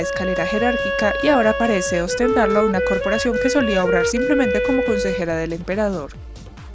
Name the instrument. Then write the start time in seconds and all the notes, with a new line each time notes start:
clarinet
0.00 C#5
2.07 B4
2.21 A4
2.74 B4
3.00 C#5
3.30 B4
3.57 C#5
3.84 A#4
4.13 B4